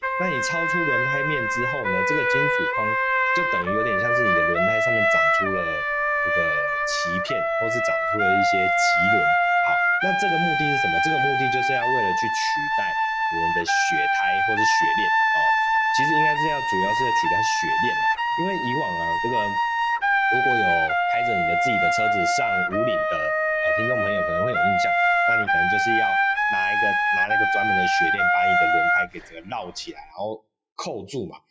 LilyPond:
\new Staff \with { instrumentName = "trumpet" } { \time 4/4 \tempo 4 = 66 c''2 b'4 c''4 | d''4 e''4 d''2 | e''4 f''2 g''4~ | g''4 a''2 g''4 |
a''2 ais''4 a''4 | ais''2 g''4 f''4~ | f''4 dis''2 f''4 | g''4 gis''4 g''4 f''4 | }